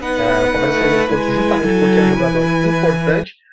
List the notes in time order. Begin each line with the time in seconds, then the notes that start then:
0.00 B3 D#4 B4 F#5
0.55 A3
1.07 G#3 E4 G#5
1.62 F#3 A4
2.13 E3 B4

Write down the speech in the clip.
É, o Palmeiras fez um esforço justamente porque é um jogador importante,